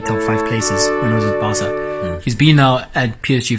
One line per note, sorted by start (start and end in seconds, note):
0.00 0.54 A3
0.00 0.55 E4
0.00 2.20 A4
0.00 0.57 C#5
0.54 2.19 D3
0.54 2.20 F#4
0.54 2.23 D5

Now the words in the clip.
top five places when he was with Barca. He's been now at PSG